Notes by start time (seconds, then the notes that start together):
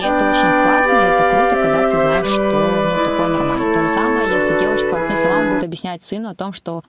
0.00 B3 D4 D5 G5
0.84 G4 F5
1.51 C4 E5
1.89 C5
2.21 G3 B4 D5
2.91 G#3 E4
3.58 A3 A4 C#5
4.27 D3 F#4 B4
4.94 E3 E4 G#4
5.31 D4